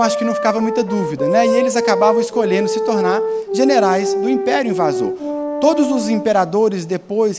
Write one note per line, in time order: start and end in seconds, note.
0.00 0.58 D5
0.58 0.87 A4
0.87 1.16 A#4
1.18 1.73 C5
1.73 2.31 A#4
2.32 3.46 A4
3.46 4.62 G4
4.62 5.18 F#4
5.18 6.34 D4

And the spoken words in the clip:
acho que não ficava muita dúvida, né? E eles acabavam escolhendo se tornar generais do Império Invasor. Todos os imperadores depois